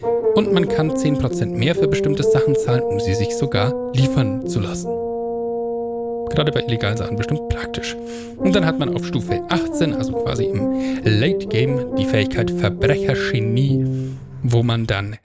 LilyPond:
\new Staff \with { instrumentName = "tuba" } { \time 4/4 \tempo 4 = 136 ais8 a8 g8 ais8 c'4 f4 | g4 a4 ais2 | b4 c'4 f4 ais4~ | ais1~ |
ais2. c'4 | f4 f'8 e'8 d'8 c'8 ais8 g8 | c'4 f8 g8 a8 b8 c'4 | f4 g2 c4 | }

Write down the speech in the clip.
Und man kann 10% mehr für bestimmte Sachen zahlen, um sie sich sogar liefern zu lassen. Gerade bei illegalen Sachen bestimmt praktisch. Und dann hat man auf Stufe 18, also quasi im Late Game, die Fähigkeit Verbrechergenie, wo man dann